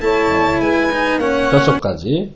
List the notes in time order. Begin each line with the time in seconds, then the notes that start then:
0.00 A3 E4 C#5 A5
0.60 G#3 B4 G#5
0.91 D#4
1.18 A#3 C#4 C#5 F#5